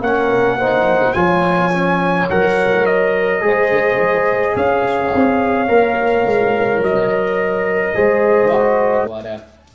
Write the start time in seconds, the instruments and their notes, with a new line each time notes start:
0.00 tuba A#3, trombone C#4, horn A#4, trumpet F#5
0.58 trombone D#4, horn C5
1.13 tuba F3, trombone F4, horn C#5, trumpet G#5
1.72 trombone C#4
2.29 tuba F#3, trombone A#4, trumpet F#5
2.85 trumpet D#5
3.41 tuba G#3, trombone G#4, horn C5
4.55 tuba C#4, horn C#5, trumpet F5
5.14 tuba C4
5.67 tuba A#3, trombone A#4
6.25 tuba G#3
6.81 tuba F#3, trumpet D#5
7.94 tuba G#3, trombone G#4, horn C5
8.51 trombone F#4